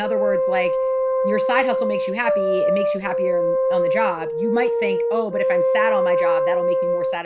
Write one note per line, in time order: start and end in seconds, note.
0.00 2.23 C5
2.23 2.99 D5
3.02 4.16 C5
4.17 5.30 A#4
5.30 7.19 C5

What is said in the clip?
other words, like your side hustle makes you happy, it makes you happier on, the job. You might think, oh, but if I'm sad on my job, that'll make me more sad